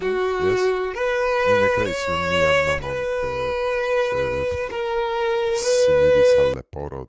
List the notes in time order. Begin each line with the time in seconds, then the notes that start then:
0.01 F#4
0.94 B4
1.85 C#5
2.82 B4
4.70 A#4
5.62 B4